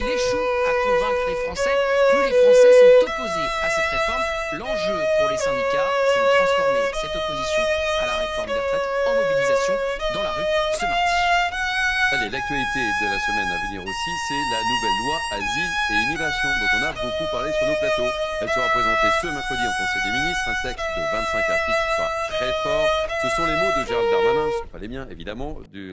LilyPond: \new Staff \with { instrumentName = "violin" } { \time 4/4 \tempo 4 = 78 b'2 cis''4 b'4 | e''2 dis''4 cis''4~ | cis''4 dis''2 cis''4~ | cis''4 dis''4 f''4 fis''4 |
gis''2 ais''2 | gis''4 fis''4 dis''2 | e''4 fis''2 e''4~ | e''4 dis''4 e''4 ais'4 | }